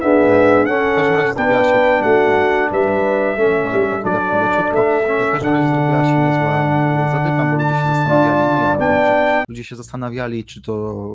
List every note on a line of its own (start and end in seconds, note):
0.00 0.67 B3
0.00 0.66 D4
0.00 0.67 G#4
0.00 0.65 E5
0.65 1.33 C#4
0.65 1.35 C#4
0.65 1.35 A4
0.65 1.32 F#5
1.36 2.03 B3
1.36 3.37 D4
1.36 2.01 B4
1.36 2.02 G5
2.01 2.70 A3
2.01 2.68 F#4
2.01 2.69 F#5
2.71 3.36 G3
2.71 3.38 B4
2.71 4.04 E5
3.36 3.70 A3
3.36 4.02 C#4
3.36 8.07 A4
3.72 4.03 G3
4.02 4.70 F#3
4.02 5.03 D4
4.02 4.72 D5
4.70 5.38 A3
4.70 5.42 E5
5.06 5.40 C#4
5.40 8.09 D3
5.40 8.08 D4
5.40 7.58 F#5
7.58 8.76 A5
8.07 8.76 D4
8.07 8.75 F4
8.07 9.42 D5
8.78 9.45 B3
8.78 9.45 D4
8.78 9.45 G5